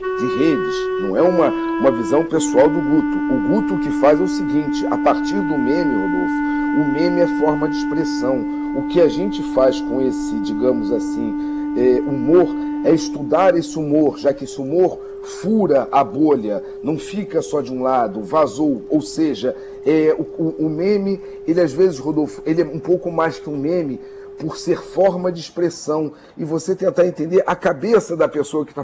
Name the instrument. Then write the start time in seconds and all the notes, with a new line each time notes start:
clarinet
0.00 F#4
1.13 E4
2.31 D4
14.40 G4